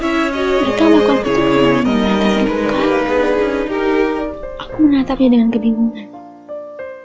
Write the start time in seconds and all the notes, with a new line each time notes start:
0.00 C#4 E4 C#5 E5
0.32 F#4 D#5
0.62 G#3 G#4
0.96 C5
1.23 C#3 E4 G#4 C#5
1.84 G3 D#4 A#4 D#5
2.47 G#3 B4
2.75 A#3 G4
3.07 B3 G#4
3.40 C#4
3.67 D#4 G4 A#4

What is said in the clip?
mereka melakukan itu karena memang mereka terluka. Aku menatapnya dengan kebingungan.